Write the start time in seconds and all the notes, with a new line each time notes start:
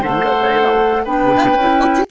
0.00 A3 A4 C5 F#5
1.04 B3 D4 B4 G5
1.54 C#4 E4